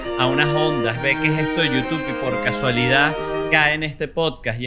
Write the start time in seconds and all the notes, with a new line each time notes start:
0.00 A#3 F4 D5 A#5
0.92 D#3 D#4 A#4 G5
1.38 D#4
1.59 D4
1.82 C4 C5
2.03 A#3
2.28 G#3 F5
2.73 A#3 D4 A#4
2.96 D#5
3.15 D#3 G4